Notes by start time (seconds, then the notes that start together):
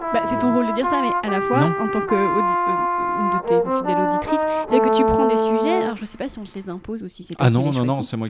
0.00 E4
0.82 F4
1.27 G4
2.08 F4
3.44 A#3
3.64 C4
3.84 D4
4.26 D#4
4.69 A3